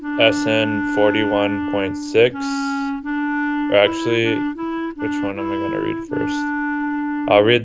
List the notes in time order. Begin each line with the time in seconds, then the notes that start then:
0.00 D4
2.31 C#4
3.02 D4
3.82 E4
4.21 D4
4.54 E4
4.95 D4
5.33 E4
6.07 D4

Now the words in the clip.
SN 41.6. Or actually, which one am I going to read first? I'll read